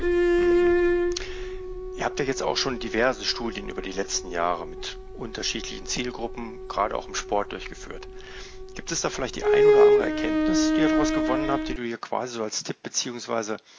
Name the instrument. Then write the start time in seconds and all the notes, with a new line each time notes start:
viola
0.00 F4
1.15 F#4
9.41 G#4
9.99 D#4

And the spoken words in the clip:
Mhm. Ihr habt ja jetzt auch schon diverse Studien über die letzten Jahre mit unterschiedlichen Zielgruppen, gerade auch im Sport durchgeführt. Gibt es da vielleicht die ein oder andere Erkenntnis, die ihr daraus gewonnen habt, die du hier quasi so als Tipp beziehungsweise